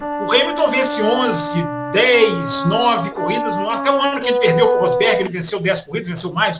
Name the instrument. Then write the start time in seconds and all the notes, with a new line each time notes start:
trombone
0.00 D4
2.10 C#4
3.16 D4
3.68 C#4
4.20 B3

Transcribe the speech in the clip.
O Hamilton vence 11, 10, 9 corridas no ano. Até o ano que ele perdeu para o Rosberg, ele venceu 10 corridas, venceu mais